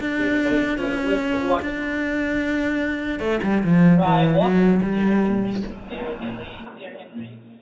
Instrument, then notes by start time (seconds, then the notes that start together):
cello
0.00 D4
0.78 C#4
1.61 D4
3.19 A3
3.43 G3
3.63 F3
4.04 E3
4.40 F#3
4.82 G3